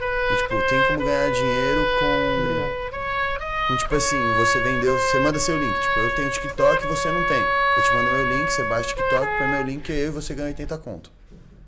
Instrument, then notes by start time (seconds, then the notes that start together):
oboe
0.00 B4
0.49 C5
0.99 B4
2.91 C#5
3.39 D#5
3.90 C#5
4.85 C5
5.32 C#5
6.57 C5
6.80 C#5
8.96 C5
9.20 G#4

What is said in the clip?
E, tipo, tem como ganhar dinheiro com. Obrigado. Com tipo assim, você vendeu, você manda seu link. Tipo, eu tenho TikTok e você não tem. Eu te mando meu link, você baixa o TikTok, põe meu link e eu e você ganha 80 conto.